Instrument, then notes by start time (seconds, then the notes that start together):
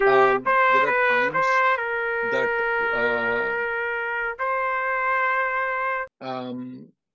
trumpet
0.00 G4
0.45 C5
0.86 B4
1.33 C5
1.77 A#4
4.38 C5